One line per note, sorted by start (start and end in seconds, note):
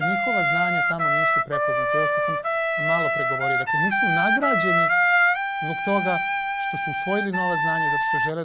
0.00 0.98 F5
0.98 1.47 E5
1.51 2.43 D5
2.43 3.40 E5
3.40 3.64 F5
3.66 3.90 A5
3.90 4.39 G5
4.41 4.89 E5
4.89 5.34 F5
5.34 7.29 G5
7.32 8.29 A5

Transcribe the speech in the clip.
njihova znanja tamo nisu prepoznate. Evo što sam malo pregovorio, dakle, nisu nagrađeni zbog toga što su usvojili nova znanja zato što žele